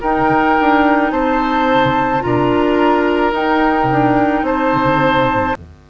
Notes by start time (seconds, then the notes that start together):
0.00 D#4 A#4 G5
0.60 D4
1.11 C4 C5 A5
2.20 D4 F4 A#4 A#5
3.32 D#4 G5
3.92 D4
4.42 C4 C5 A5